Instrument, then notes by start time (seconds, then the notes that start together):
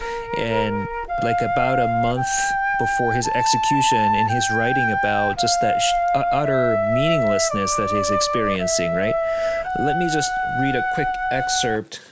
flute
0.00 A#4
1.07 F5
2.15 G5
3.22 A5
4.28 G5
5.36 F5
6.43 E5
7.49 D5
8.58 E5
9.63 F#5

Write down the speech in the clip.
and like about a month before his execution in his writing about just that sh- utter meaninglessness that he's experiencing, right? Let me just read a quick excerpt.